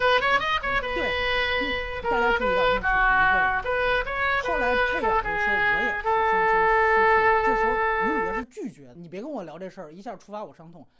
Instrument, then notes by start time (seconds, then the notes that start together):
oboe
0.00 B4
0.20 C#5
0.39 D#5
0.62 C#5
0.82 B4
2.03 A#4
2.39 B4
2.82 F#4
3.64 B4
4.05 C#5
4.43 B4
5.02 A4
5.23 G#4
6.04 A4